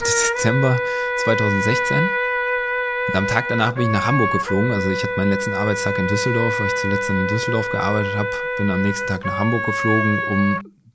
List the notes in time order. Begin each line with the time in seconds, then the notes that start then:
0.00 A#4
0.34 B4
3.75 C#5
4.46 B4
9.23 C#5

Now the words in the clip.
Dezember 2016. Und am Tag danach bin ich nach Hamburg geflogen. Also ich hatte meinen letzten Arbeitstag in Düsseldorf, weil ich zuletzt in Düsseldorf gearbeitet habe. Bin am nächsten Tag nach Hamburg geflogen, um